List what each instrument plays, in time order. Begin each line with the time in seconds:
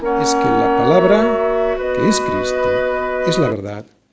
0.00 bassoon A#3, clarinet C#4, oboe C#5, flute F#5
0.90 clarinet F#4, flute E5
1.77 bassoon B3, oboe B4, flute D#5